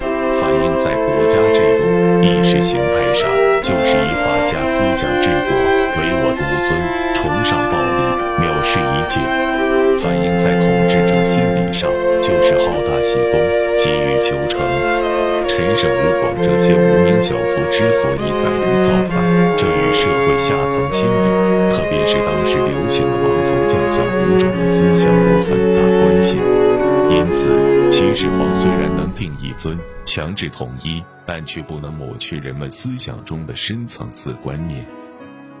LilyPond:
<<
  \new Staff \with { instrumentName = "violin" } { \time 4/4 \tempo 4 = 66 c''2. d''8 e''8 | f''4 g''2 a''4~ | a''4 g''2 f''4~ | f''4 c''4 d''2 |
f''8 dis''8 cis''4 c''4 cis''4 | dis''4 f''2 dis''4~ | dis''4 cis''2~ cis''8 b'8 | a'4 gis'8 fis'8 gis'4 fis'4 | }
  \new Staff \with { instrumentName = "viola" } { \time 4/4 g'4 a'2 ais'4 | c''1 | d''2 c''8 g'8 a'4~ | a'4 c''4 ais'2 |
c''4 ais'4 a'4 ais'4 | c''4 cis''2. | c''4 gis'2 cis'4 | fis'2 f'4 cis'4 | }
  \new Staff \with { instrumentName = "horn" } { \time 4/4 e'2 f'4. g'8 | c'8 d'8 e'8 f'8 g'8 e'8 f'4~ | f'2 e'4 c'4~ | c'4 f'2.~ |
f'1 | fis'4 gis'2 ais'4 | gis'8 fis'8 f'4. fis'8 gis'4 | cis'4 d'4 gis8 b8 a4 | }
  \new Staff \with { instrumentName = "cello" } { \time 4/4 c'4 a4 f4 ais4 | a8 ais8 c'8 d'8 e'8 c'8 f'8 e'8 | d'8 c'8 ais4 c'4 f4~ | f4 a4 ais2 |
a4 ais4 f4 ais4 | gis8 fis8 f8 dis8 cis4 fis4 | gis4 cis4 gis8 fis8 f4 | fis4 b,8 cis16 d16 cis4 fis,4 | }
>>